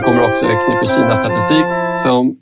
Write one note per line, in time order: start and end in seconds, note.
0.00 0.43 E4
0.00 0.42 G4
0.00 2.10 C5
0.00 0.42 G5
0.42 0.85 F4
0.42 0.86 F4
0.42 0.84 A5
0.86 1.27 C4
0.86 1.28 E4
0.86 1.28 G5
1.27 2.10 F3
1.27 1.69 F4
1.27 2.10 A5
1.69 2.10 E4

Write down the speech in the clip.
kommer också ett knippe Kina-statistik som